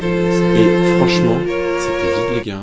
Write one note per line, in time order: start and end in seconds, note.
0.00 1.45 F3
0.00 2.43 F4
0.00 1.45 A4
0.00 1.46 C5
1.45 2.42 A#3
1.45 2.43 A#4
1.45 2.43 C#5